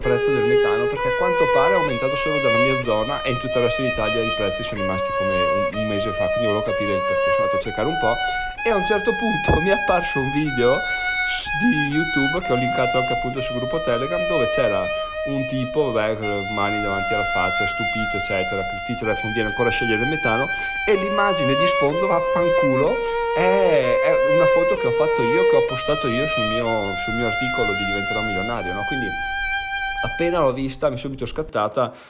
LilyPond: \new Staff \with { instrumentName = "violin" } { \time 4/4 \tempo 4 = 63 gis'4 b'4 cis''4 dis''4~ | dis''4 cis''4 dis''4 cis''4 | fis''4 gis''2 fis''4 | gis''8 fis''8 f''4 dis''2~ |
dis''4 f''2. | g''2 cis''4 c''4 | ais'4 c''4 ais'4 dis''4 | f''2 g''2 | }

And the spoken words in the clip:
prezzo del metano, perché a quanto pare è aumentato solo dalla mia zona e in tutto il resto d'Italia i prezzi sono rimasti come un, un mese fa, quindi volevo capire il perché. Sono andato a cercare un po' e a un certo punto mi è apparso un video di YouTube che ho linkato anche appunto sul gruppo Telegram, dove c'era un tipo, vabbè, con le mani davanti alla faccia, stupito, eccetera, il titolo è conviene ancora scegliere il metano lontano e l'immagine di sfondo vaffanculo è, è una foto che ho fatto io, che ho postato io sul mio, sul mio articolo di Diventerò Milionario, no? quindi appena l'ho vista mi è subito scattata